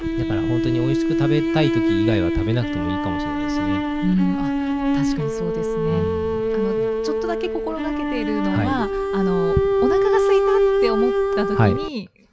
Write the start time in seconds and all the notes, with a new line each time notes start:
0.00 E4
2.61 D4
4.17 C#4
5.17 A3
7.77 D4
8.78 G4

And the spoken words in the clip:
だから本当に美味しく食べたい時以外は食べなくてもいいかもしれないしね。うん、あ、確かにそうですうね。ん。あの、ちょっとだけ心がけているのは、はあの、お腹が空いたって思った時に、